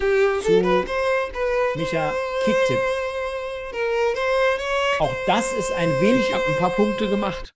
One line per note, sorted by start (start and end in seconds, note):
0.00 0.41 G4
0.43 0.63 A4
0.63 0.85 B4
0.86 1.30 C5
1.34 1.76 B4
1.76 3.72 C5
3.72 4.14 A#4
4.14 4.58 C5
4.58 5.01 C#5
5.02 7.43 C5